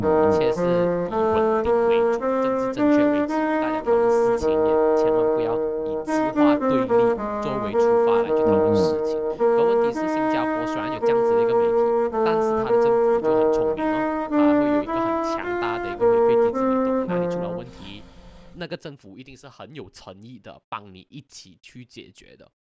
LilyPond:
\new Staff \with { instrumentName = "bassoon" } { \time 4/4 \tempo 4 = 109 dis4 f4 a4 ais4 | c'4 d'4 dis'4 ais4 | dis2. dis'8 d'8 | c'8 ais8 gis4 ais4 dis4~ |
dis4 ais4 dis'2 | ais2 a4 ais4 | dis4 dis'4 d'4 e'4 | f'4 ais4 c'4 f4 | }